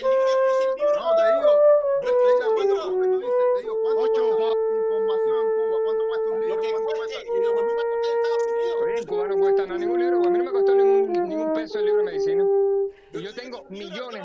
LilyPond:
\new Staff \with { instrumentName = "horn" } { \time 4/4 \tempo 4 = 149 c''2 d''8 e''4 d''8~ | d''8 cis''8 b'4 a'8 g'8 fis'4 | b'4 a'2.~ | a'1~ |
a'2 ais'2~ | ais'2~ ais'8 gis'8 g'4 | f'2 g'4. f'8 | dis'4 gis'4 g'2 | }